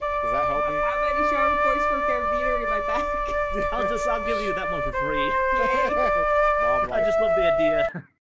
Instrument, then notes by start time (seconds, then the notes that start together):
flute
0.00 D5
4.92 C5
5.87 D5
6.91 E5